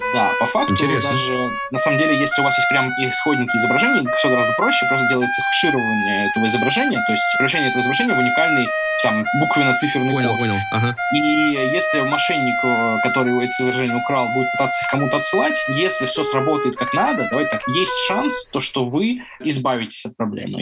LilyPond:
\new Staff \with { instrumentName = "trumpet" } { \time 4/4 \tempo 4 = 104 b'4 cis''2 dis''4 | f''4 fis''4 f''4 dis''4 | f''4 g''4 gis''4 g''4 | f''4 g''4 f''4 dis''4 |
f''4 g''2 f''4 | dis''4 f''2 fis''4 | f''2 dis''2 | gis'4 cis''8 dis''16 e''16 dis''8 cis''8 b'4 | }